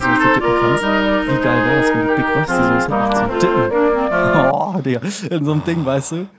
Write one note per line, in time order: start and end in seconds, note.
0.00 0.40 C4
0.00 0.38 D#4
0.00 0.19 G4
0.00 0.40 C5
0.19 0.39 A4
0.38 0.60 A#3
0.38 0.79 F4
0.38 1.41 A#4
0.38 0.81 D5
0.60 0.81 G#3
0.80 1.22 G3
0.80 2.44 D#4
0.80 1.03 D#5
1.03 1.24 D5
1.25 1.66 G#3
1.25 1.67 C5
1.41 2.03 G#4
1.66 2.46 D#3
1.66 2.48 A#4
2.07 2.47 G4
2.46 2.88 F3
2.46 2.87 C4
2.46 2.88 F4
2.46 2.89 G#4
2.88 3.28 G3
2.88 3.29 A#3
2.88 3.08 D#4
2.88 3.30 A#4
3.08 3.26 D4
3.26 3.68 A3
3.26 3.67 C4
3.26 3.71 F4
3.26 3.70 C5
3.68 4.10 A#3
3.68 3.91 D4
3.68 4.51 D5
3.92 4.08 C4
4.08 4.51 F3
4.08 4.49 A3
4.08 4.51 F4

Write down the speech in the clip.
Soße dippen kannst. Wie geil wäre das, wenn die Big Rösti Soße auch zum Dippen. Oh, Digga, in so einem Ding, weißt du?